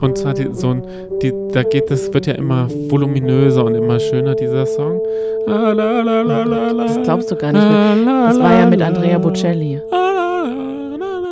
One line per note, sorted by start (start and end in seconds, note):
0.01 0.55 G3
0.56 1.09 F#3
1.09 1.61 G3
1.61 1.88 A3
1.88 2.13 G3
2.13 2.38 F#3
2.38 2.65 E3
2.67 3.20 D3
3.21 11.25 A3